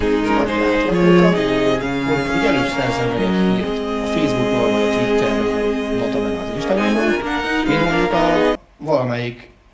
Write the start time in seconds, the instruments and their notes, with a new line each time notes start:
0.00 cello G#3, viola C4, violin D#4 G#4
0.23 viola C#4, violin A#4
0.45 viola D#4, violin G#4 C5
0.88 cello F3, viola F4, violin C#5
1.32 cello C3, viola D#4, violin D#5
1.80 cello C#3, viola C#4, violin F5
2.26 cello C#4
2.71 cello A#3, violin A#4
3.16 cello F#3, violin D#5
3.59 cello G#3, viola C4, violin G#4
6.56 cello A#3, viola C#4
6.75 cello C4, viola D#4, violin G#5
6.96 cello D4, viola F4
7.09 violin A#4
7.21 cello A#3, viola D4, violin F#5
7.43 viola D#4, cello D#4
7.65 cello G#3, violin B4 F5
7.88 cello A#3, viola D4, violin A#4
8.10 cello B3, viola D#4, violin D#5
8.34 violin G#4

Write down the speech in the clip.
azok annyira átalakultak, hogy, hogy előbb szerzel meg egy hírt a Facebookról vagy a Twitterről, notabene az Instagramról, mint mondjuk a valamelyik